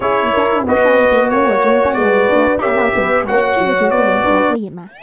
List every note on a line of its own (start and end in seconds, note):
0.00 0.63 C#4
0.00 0.66 E4
0.00 0.30 G#4
0.00 0.65 C#5
0.32 0.63 A#4
0.63 1.30 B3
0.63 2.59 F#4
0.63 1.29 B4
0.63 1.30 D#5
1.30 1.95 A#3
1.30 1.93 C#5
1.30 1.97 C#5
1.93 2.28 G#3
1.93 2.61 B4
1.93 2.58 D5
2.29 2.59 D4
2.59 2.92 C#4
2.59 3.24 G4
2.59 2.92 A#4
2.59 3.26 E5
2.92 3.27 B3
2.92 3.24 B4
3.25 3.58 A#3
3.25 4.56 F#4
3.25 4.21 C#5
3.25 3.90 F#5
3.58 3.90 F#3
3.90 4.23 B3
3.90 4.55 D5
4.21 4.56 D4
4.21 4.54 B4